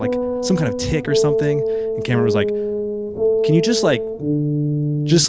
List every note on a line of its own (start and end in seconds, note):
0.00 1.05 B3
1.05 2.09 A3
2.09 3.14 G#3
3.16 4.19 A3
4.19 5.24 D3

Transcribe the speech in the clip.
like some kind of tick or something. And Cameron was like, Can you just like just